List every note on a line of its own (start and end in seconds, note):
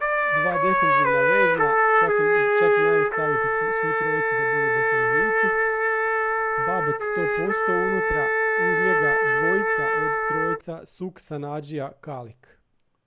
0.00 0.52 D5
0.52 1.04 C#5
1.04 1.56 B4
1.58 2.08 A4
2.08 3.11 G#4
3.12 7.00 A4
7.00 7.48 G#4
7.48 10.58 A4